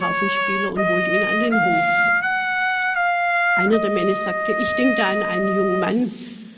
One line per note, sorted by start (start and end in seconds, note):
0.00 0.72 C#5
0.76 1.50 D#5
1.50 2.22 F5
2.22 2.95 F#5
2.95 3.69 F5
3.71 5.92 D#5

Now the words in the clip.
Harfenspieler und holt ihn an den Hof. Einer der Männer sagte, ich denke da an einen jungen Mann,